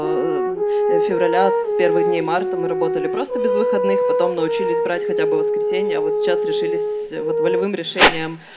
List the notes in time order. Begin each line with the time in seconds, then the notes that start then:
0.02 F#4
0.56 G#4
1.10 A#4
1.64 G#4
2.17 F#4
3.28 B4
4.36 A#4
4.93 G#4
7.13 A#4